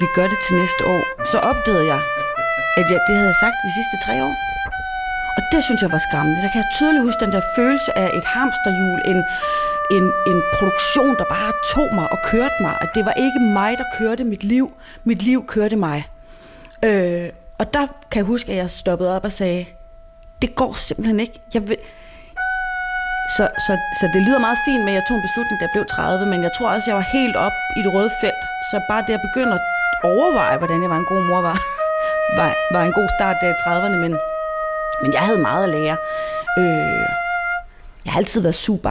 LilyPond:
\new Staff \with { instrumentName = "trumpet" } { \time 4/4 \tempo 4 = 51 c''4 d''4 e''8 f''8 g''4 | fis''4 g''4 e''4 fis''4 | d''2 e''4 fis''4 | e''1~ |
e''2. fis''4 | gis''2 fis''2~ | fis''4 f''8 dis''8 cis''4 dis''4 | f''4 dis''2 f''4 | }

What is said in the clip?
vi gør det til næste år, så opdagede jeg, at jeg, det havde jeg sagt de sidste tre år. Og det synes jeg var skræmmende. Der kan jeg tydeligt huske den der følelse af et hamsterhjul, en, en, en produktion, der bare tog mig og kørte mig. At det var ikke mig, der kørte mit liv. Mit liv kørte mig. Øh, og der kan jeg huske, at jeg stoppede op og sagde, det går simpelthen ikke. Jeg vil så, så, så det lyder meget fint med, at jeg tog en beslutning, da jeg blev 30, men jeg tror også, at jeg var helt op i det røde felt. Så bare det at begynde at overveje, hvordan jeg var en god mor, var, var, var en god start der i 30'erne, men, men jeg havde meget at lære. Øh, jeg har altid været super